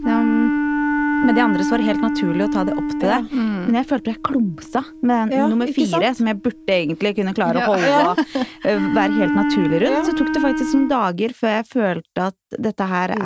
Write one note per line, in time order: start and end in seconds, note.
0.00 3.27 D4
3.28 8.73 D#4
8.73 9.82 D4
9.83 10.92 D#4